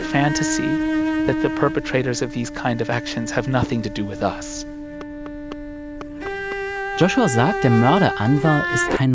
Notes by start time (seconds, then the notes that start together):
0.00 D#4
1.75 D4
6.21 G4
8.45 F4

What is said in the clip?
fantasy that the perpetrators of these kind of actions have nothing to do with us. Joshua sagt, der Mörder Anwar ist kein